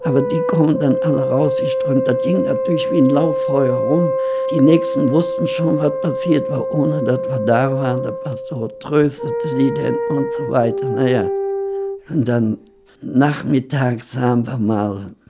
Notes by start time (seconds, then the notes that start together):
0.00 B4
0.72 C5
9.17 A#4
10.59 G4